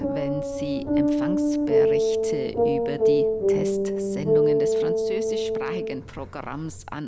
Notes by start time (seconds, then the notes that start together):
0.00 C#4
0.86 D4
1.67 A3
2.55 A#3
2.98 A3
3.40 G3
4.25 A3